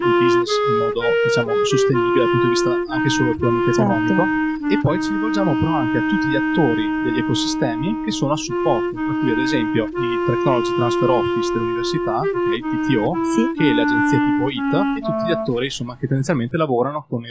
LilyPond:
\new Staff \with { instrumentName = "clarinet" } { \time 4/4 \tempo 4 = 124 f'4 gis'4 ais'4 gis'8 g'8 | f'2 dis'4 f'4 | dis'4. d'8 dis'2~ | dis'1~ |
dis'4. f'4 dis'4.~ | dis'8 f'2.~ f'8~ | f'4~ f'16 g'16 f'8 dis'4 e'4 | d'2 cis'4 a4 | }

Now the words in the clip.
il business in modo diciamo sostenibile dal punto di vista anche solo puramente certo. E poi ci rivolgiamo però anche a tutti gli attori degli ecosistemi che sono a supporto, tra cui ad esempio i Technology Transfer Office dell'università, okay, TTO, sì. che le agenzie tipo IT e tutti gli attori insomma, che tendenzialmente lavorano con i